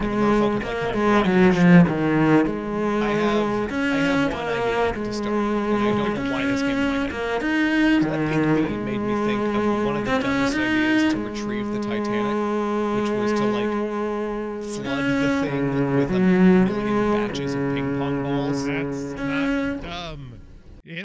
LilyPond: \new Staff \with { instrumentName = "cello" } { \time 4/4 \tempo 4 = 97 gis4 ais8 gis8 fis8 f8 dis4 | gis2 cis'4 ais4 | gis2 cis'4. ais8 | dis'4 dis4 gis2~ |
gis16 c'16 cis'8 dis'4 gis2~ | gis1 | cis'4 cis4 fis4 gis4 | cis2. cis'4 | }